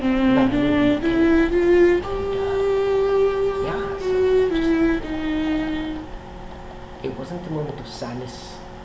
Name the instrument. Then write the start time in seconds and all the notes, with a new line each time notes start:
viola
0.00 C4
0.50 D4
1.01 E4
1.50 F4
2.03 G4
4.01 F#4
4.50 E4
5.02 D#4